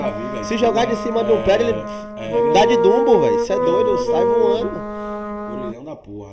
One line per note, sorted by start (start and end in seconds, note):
0.00 2.31 G#3
2.31 3.46 A#3
3.47 4.04 B3
4.04 4.57 A#3
4.57 5.73 G#3